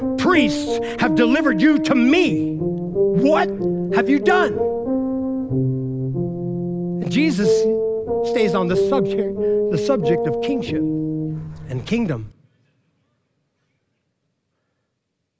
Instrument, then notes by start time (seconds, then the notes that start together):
tuba
0.00 C4
0.34 D4
0.66 A#3
1.00 D#4
2.26 D#3
2.59 F3
2.94 G3
3.59 F3
3.89 G3
4.21 G#3
4.55 A#3
4.85 C4
5.50 C3
6.14 F3
7.41 A3
8.06 A#3
8.71 G3
9.35 G#3
10.02 A#3
10.67 D#3